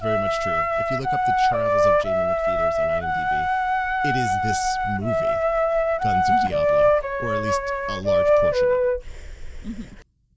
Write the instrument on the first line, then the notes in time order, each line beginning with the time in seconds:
flute
0.00 E5
1.02 F#5
1.52 D5
2.03 E5
3.00 F#5
5.01 E5
5.98 F#5
6.51 D5
7.01 C#5
8.04 D5
8.51 B4